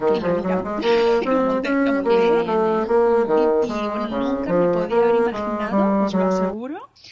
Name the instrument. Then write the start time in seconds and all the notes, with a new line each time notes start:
bassoon
0.00 D#3
0.21 F3
0.42 F#3
0.63 G#3
0.82 A#3
1.24 C4
1.62 C#4
2.04 A#3
2.46 A3
2.87 A#3
3.27 D#3
3.68 G#3
4.09 C#3
4.47 F3
4.89 A#3
5.32 G#3
5.70 G3
6.12 F#3